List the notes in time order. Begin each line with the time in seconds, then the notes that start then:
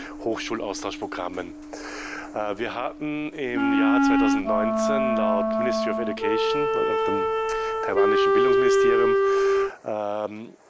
0.00 D4
3.53 C#4
4.43 A3
6.17 A4
7.93 G4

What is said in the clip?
Hochschulaustauschprogrammen. Äh, wir hatten im Jahr 2019 laut Ministry of Education, also dem taiwanischen Bildungsministerium, ähm,